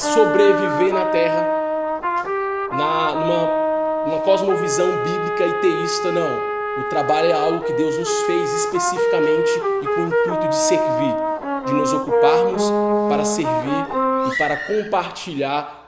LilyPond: \new Staff \with { instrumentName = "trombone" } { \time 4/4 \tempo 4 = 134 d'2 dis'2~ | dis'8 f'8 g'4 f'4 dis'4~ | dis'2 gis'2~ | gis'1~ |
gis'4 ais'4 gis'4. f'8 | ais'4. g'8 gis'8 ais'8 dis'4~ | dis'4. cis'8 c'4 ais4 | gis2 dis'8 cis'8 c'4 | }